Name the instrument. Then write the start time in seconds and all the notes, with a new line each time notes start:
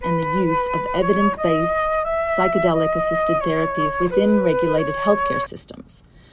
flute
0.01 B4
1.01 C#5
1.36 D#5
2.04 E5
2.72 D#5
3.40 C#5
4.10 B4
4.77 C#5